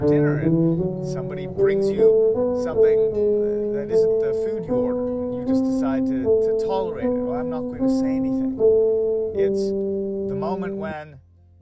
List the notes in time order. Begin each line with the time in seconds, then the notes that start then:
0.00 D3
0.41 E3
0.77 F#3
1.57 G3
1.97 A3
2.34 B3
2.74 A3
3.11 G#3
3.89 A3
4.68 B3
5.46 C4
6.23 A3
7.01 B3
7.79 C4
8.57 A3
9.34 G3